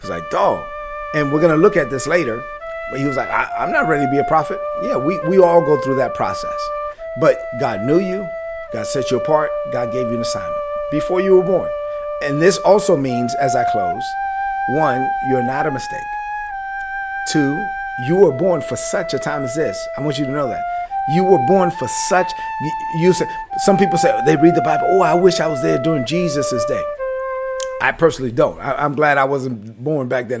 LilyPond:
\new Staff \with { instrumentName = "flute" } { \time 4/4 \tempo 4 = 69 d''2. e''4 | f''4 d''4 c''4 d''4 | e''2 d''2~ | d''2. f''4 |
g''2 gis''4 g''4~ | g''4 e''2~ e''8 f''8 | g''4 a''2 g''4 | f''4 e''4 d''4 c''4 | }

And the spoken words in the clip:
was like, dog. And we're going to look at this later. But he was like, I, am not ready to be a prophet. Yeah, we, we all go through that process. But God knew you, God set you apart, God gave you an assignment before you were born. And this also means, as I close, one, you're not a mistake. Two, you were born for such a time as this. I want you to know that. You were born for such you say some people say they read the Bible, oh, I wish I was there during Jesus' day. I personally don't. I, am glad I wasn't born back then.